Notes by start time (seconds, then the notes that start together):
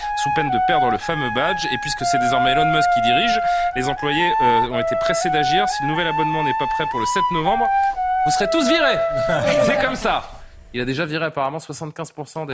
0.00 G#5
0.47 F#5
1.00 G#5
1.99 F5
3.71 F#5
3.96 G#5
4.17 A5
4.71 E5
5.20 F#5
5.69 G#5
5.94 A5
6.92 B5
7.44 G5
7.94 F#5
8.41 E5
9.39 D5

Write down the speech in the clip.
sous peine de perdre le fameux badge. Et puisque c'est désormais Elon Musk qui dirige, les employés euh, ont été pressés d'agir. Si le nouvel abonnement n'est pas prêt pour le 7 novembre, vous serez tous virés. c'est comme ça. Il a déjà viré apparemment 75% des.